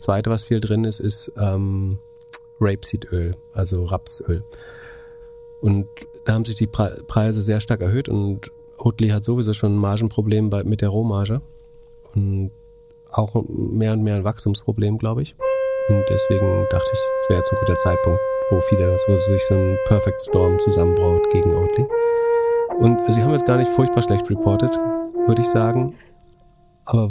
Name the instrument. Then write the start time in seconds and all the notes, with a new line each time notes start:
horn
0.00 A#4
15.39 C5
20.27 G#4
21.89 A#4
22.70 F4
24.34 E4
25.13 F4